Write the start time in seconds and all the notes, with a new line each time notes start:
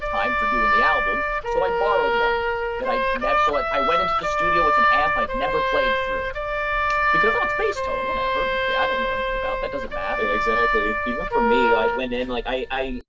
0.00 D5
1.43 A#4
2.83 C5
3.20 D5
3.52 E5
4.22 D5
5.27 C5
6.34 D5
7.75 C5
9.90 D5
11.30 A#4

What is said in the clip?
time for doing the album, so I borrowed one that I never. So I, I went into the studio with an amp I'd never played through, because oh, it's bass tone, whatever. Okay, I don't know anything about that. Doesn't matter. Yeah, exactly. Even for me, I went in like I, I